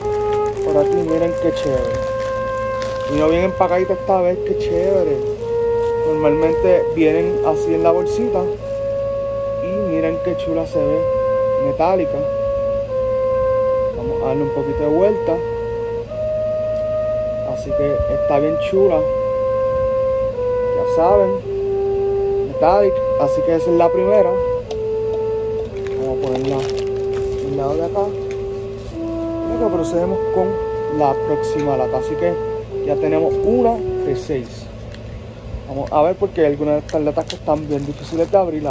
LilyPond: \new Staff \with { instrumentName = "horn" } { \time 4/4 \tempo 4 = 56 gis'8 g'8 c''2. | gis'4 ais'4. gis'4. | cis''2 c''4 cis''4 | c''4 ais'2 dis''4~ |
dis''8 d''4 c''4. b'4 | g'4 c''4 b'4 a'4 | g'2. e'4 | a'2~ a'8 g'4 fis'8 | }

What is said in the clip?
por aquí, miren qué chévere. Vino bien empacadita esta vez, qué chévere. Normalmente vienen así en la bolsita. Y miren qué chula se ve, metálica. Vamos a darle un poquito de vuelta. Así que está bien chula. Ya saben. Metallic. Así que esa es la primera. Vamos a ponerla el lado de acá. Y que procedemos con la próxima lata. Así que ya tenemos una de seis. Vamos a ver porque hay algunas de estas latas que están bien difíciles de abrir